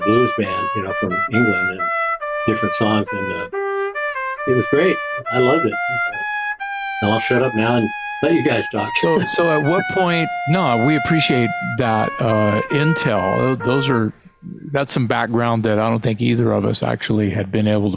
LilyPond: \new Staff \with { instrumentName = "trumpet" } { \time 4/4 \tempo 4 = 137 d''4 cis''4 d''8 e''8 f''4 | e''4 d''2 b'4 | g'4 d''8 c''8 d''2 | e''4 f''4 gis''4 g''4~ |
g''4 gis''2. | ais''4 gis''4 fis''4 f''4~ | f''2. cis''4 | c''4 ais'4 c''4 ais'4 | }